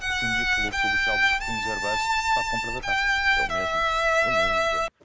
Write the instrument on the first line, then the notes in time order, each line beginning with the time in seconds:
violin
0.00 F#5
0.72 G5
1.40 A5
2.82 G5
3.49 E5